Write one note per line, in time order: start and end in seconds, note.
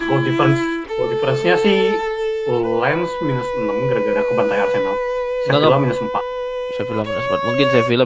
0.00 0.85 E4
0.88 2.62 A4
2.62 7.03 B4
7.05 7.92 C#5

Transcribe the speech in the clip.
Goal difference. Goal difference-nya sih Lens minus 6 gara-gara kebantai Arsenal. Sevilla nggak. minus 4. Sevilla minus empat. Mungkin Sevilla